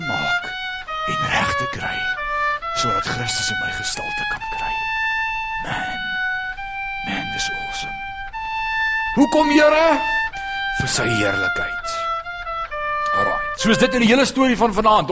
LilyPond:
\new Staff \with { instrumentName = "oboe" } { \time 4/4 \tempo 4 = 137 f''4 fis''4 dis''4 cis''4 | fis''4 d''4 e''4 fis''4~ | fis''4 gis''4 a''2~ | a''4 fis''2 g''4~ |
g''2. a''4~ | a''4 ais''4. a''4 g''8~ | g''4 f''2 e''4 | f''8 e''8 d''2 c''4 | }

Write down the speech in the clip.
maak en reg te kry sodat Christus in my gestalte kan kry. Man. Man, dis awesome. Hoekom Here? Vir sy heerlikheid. Alraight. Soos dit in die hele storie van vanaand,